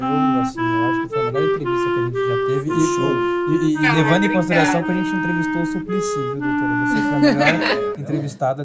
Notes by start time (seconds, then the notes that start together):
0.00 C4
0.54 E4
1.09 A4
1.32 G4
1.61 F4
2.11 G4
2.67 F4
3.71 D#4
4.51 D4
4.79 D#4
5.85 G#4
6.37 D4
7.42 D#4
7.68 G#4